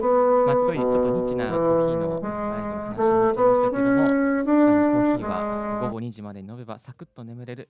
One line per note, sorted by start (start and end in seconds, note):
0.00 0.74 B3
0.74 1.48 B2
1.48 2.21 E3
2.21 2.95 G#3
2.96 3.33 A3
3.35 3.71 B3
3.71 4.45 C#4
4.45 5.19 D4
5.21 5.93 G#3